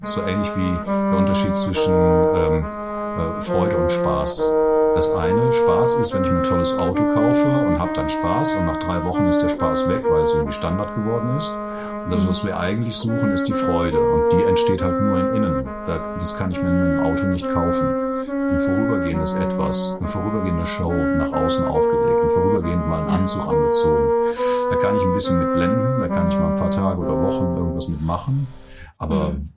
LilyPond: \new Staff \with { instrumentName = "bassoon" } { \time 4/4 \tempo 4 = 69 gis4 g4 dis4 gis4 | f4 dis4 ais4 c'4 | d'4 dis'4. d'8 c'8 ais8 | gis2. cis'8 c'8 |
ais4 c'4 gis4 cis'4 | c'4 cis'4 fis4 gis4 | cis'8 c'8 ais4 gis4 ais4 | b4 c'4 g4 c4 | }